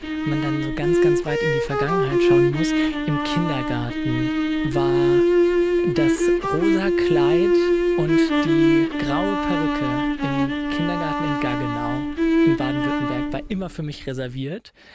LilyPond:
\new Staff \with { instrumentName = "viola" } { \time 4/4 \tempo 4 = 143 dis'2 f'4 ais'4 | gis'8 g'8 f'4 dis'4 d'4~ | d'4~ d'16 dis'2 f'8.~ | f'2~ f'16 e'8 f'8 g'8 e'16~ |
e'16 f'2. e'8 d'16~ | d'16 e'4 d'2~ d'8.~ | d'16 cis'8. d'2.~ | d'4 e'4 d'2 | }